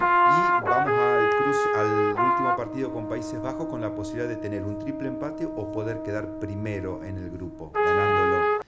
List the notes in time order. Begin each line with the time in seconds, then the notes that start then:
0.00 F4
0.66 F#4
0.86 G#4
2.16 F4
2.58 D#4
7.74 G#4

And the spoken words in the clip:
y vamos al, cruce, al último partido con Países Bajos con la posibilidad de tener un triple empate o poder quedar primero en el grupo, ganándolo.